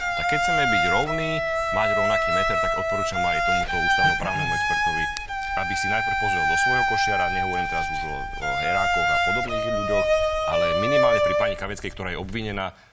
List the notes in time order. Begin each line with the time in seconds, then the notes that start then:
0.00 F5
1.07 E5
3.12 F5
3.67 G5
4.24 G#5
5.27 G5
8.41 F5
9.49 D#5
10.52 D5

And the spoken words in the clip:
Tak keď chceme byť rovní, mať rovnaký meter, tak odporúčam aj tomuto ústavnoprávnemu expertovi aby si najprv pozrel do svojho košiara, nehovorím teraz už o, o herákoch a podobných ľuďoch, ale minimálne pri pani Kaveckej, ktorá je obvinená